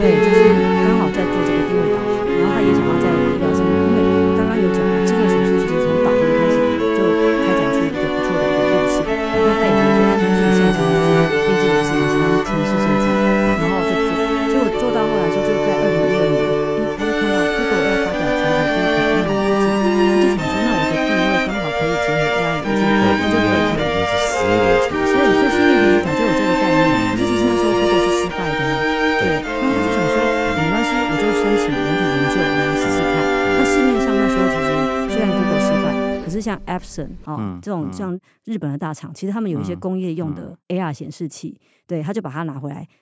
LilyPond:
<<
  \new Staff \with { instrumentName = "violin" } { \time 4/4 \tempo 4 = 53 a'4 gis'2 fis'4 | a'4 b'4 cis''4 d''4 | e''4 fis''2 e''4~ | e''4 d''2 fis''4 |
g''4 ais''4 a''8 g''8 f''4 | g''4 f''4 g''4 a''4 | ais''4 g''4 f''2 | g''4 f''4 e''4 d''4 | }
  \new Staff \with { instrumentName = "violin" } { \time 4/4 gis'8 fis'4. f'4 cis'4 | fis'4. e'4. fis'4 | a'4. g'8 a'8 fis'8 b'4 | a'2. d''4~ |
d''2 dis''4 d''4 | ais'8 dis''8 d''8 c''8 ais'4 c''4 | d''4 ais'4 c''4 ais'8 gis'8 | g'1 | }
  \new Staff \with { instrumentName = "viola" } { \time 4/4 a8 cis'8 d'8 gis8 cis'8 b8 a4 | cis'4 b4 a8 cis'8 d'4 | cis'4 d'2. | cis'4 fis'2 a'4 |
d'4 g'8 f'8 dis'4 ais'4 | dis'4 ais'8 gis'8 g'8 f'8 dis'4 | f'4 dis'2 d'4~ | d'2 c'4 b4 | }
  \new Staff \with { instrumentName = "cello" } { \time 4/4 fis4 b,4 cis4 fis,4 | fis4 gis4 a4 b4 | a8 g8 fis8 e8 d4 g4 | a4 d2 d'8 cis'8 |
b8 a8 g4 c'4 ais4 | g8 gis8 ais4 dis'8 d'8 c'4 | ais4 dis'4 a4 ais4 | b2 c'4 g4 | }
>>